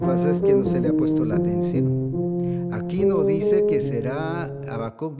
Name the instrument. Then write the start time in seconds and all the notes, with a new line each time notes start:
tuba
0.00 F3
0.41 G3
0.64 F3
0.83 D#3
1.31 F3
1.72 C3
2.12 F3
2.98 G3
3.39 G#3
3.81 C#3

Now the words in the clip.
pasa es que no se le ha puesto la atención. Aquí no dice que será, Habacuc